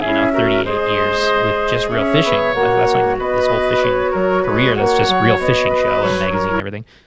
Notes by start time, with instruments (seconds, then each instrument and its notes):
0.00 bassoon C#4, clarinet E4, oboe G#4, flute E5
0.31 clarinet F#4, oboe A#4
0.64 bassoon G#3, clarinet G#4, oboe C5, flute D#5
1.89 bassoon C#4, oboe C#5, flute E5
2.23 bassoon B3
2.53 bassoon A#3, clarinet F#4, flute F#5
3.18 bassoon B3, oboe B4, flute D#5
3.82 flute C#5
4.11 bassoon F#3, oboe A#4
4.42 bassoon G#3, oboe B4
4.74 bassoon A#3, oboe C#5, flute F#5
5.08 bassoon F#3
5.38 bassoon B3, flute D#5
5.69 oboe B4
6.02 bassoon F#3, flute C#5
6.31 oboe A#4
6.49 clarinet E4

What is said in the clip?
You know, 38 years with just real fishing. Like that's not even his whole fishing career. That's just real fishing show and magazine and everything.